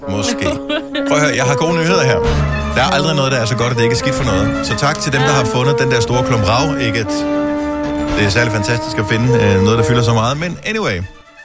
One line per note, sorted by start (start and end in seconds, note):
0.00 0.90 C#3
0.90 1.37 C#4
1.38 1.85 B3
1.87 2.34 A#3
2.35 2.82 G#3
2.83 3.27 F#3
3.27 3.74 G#3
3.74 3.97 A#3
4.00 4.23 C4
4.24 4.67 C#4
4.67 5.13 G#3
5.13 5.60 A3
5.61 6.08 A#3
6.12 6.53 C4
6.53 7.00 C#4
7.04 8.32 D4
8.32 9.26 D#4
9.26 9.73 A#3
9.73 10.20 D#3